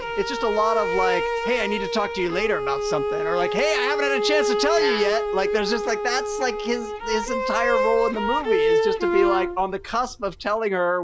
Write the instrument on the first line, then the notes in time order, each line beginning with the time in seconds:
violin
0.00 A#4
2.30 G#4
6.99 A#4
7.27 C5
8.15 A#4
8.44 A4
8.99 F4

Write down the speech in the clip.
it's just a lot of like, "Hey, I need to talk to you later about something," or like, "Hey, I haven't had a chance to tell Yeah. you yet." Like, there's just like that's like his his entire role in the movie is just to be like on the cusp of telling her.